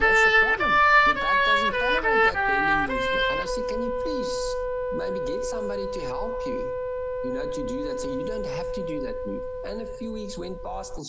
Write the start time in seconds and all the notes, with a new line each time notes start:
0.00 A4
0.59 D5
1.15 C#5
1.72 B4
2.02 A4
2.34 G4
2.88 C5
3.46 B4